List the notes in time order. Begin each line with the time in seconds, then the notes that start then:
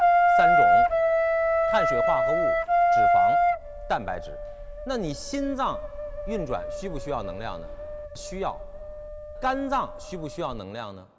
0.00 F5
0.89 E5
2.67 F5
3.55 D5